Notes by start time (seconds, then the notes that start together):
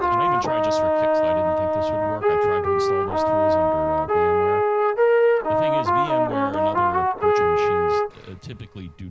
0.00 F4
0.46 D#4
2.21 G#4
2.64 G4
3.12 D#4
4.08 G#4
4.96 A#4
5.44 D#4
5.86 F4
6.08 D#4
6.30 C#4
6.52 D#4
6.74 F4
6.93 F#4
7.21 G#4